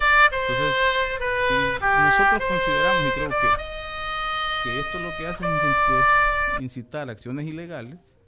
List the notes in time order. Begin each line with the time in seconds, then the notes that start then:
0.00 D5
0.31 C5
1.19 B4
1.80 G4
2.39 C5
3.29 D5
3.57 D#5
5.41 D5